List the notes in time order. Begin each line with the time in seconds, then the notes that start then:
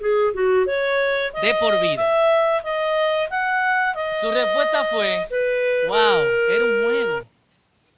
0.00 G#4
0.33 F#4
0.66 C#5
1.33 D#5
1.96 E5
2.63 D#5
3.29 F#5
3.94 D#5
5.30 B4
5.90 A#4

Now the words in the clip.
De por vida. Su respuesta fue, wow, era un juego.